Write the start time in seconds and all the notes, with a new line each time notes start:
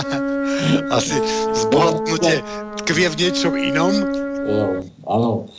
0.00 C#4
1.08 A3
2.15 G#3
3.21 C#4